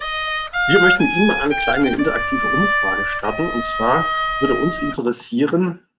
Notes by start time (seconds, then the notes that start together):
0.00 D#5
0.52 F5
0.99 G#5
1.50 G5
1.75 F5
1.83 G5
1.97 D5
3.23 D#5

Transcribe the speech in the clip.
Wir möchten mit Ihnen mal eine kleine interaktive Umfrage starten. Und zwar würde uns interessieren,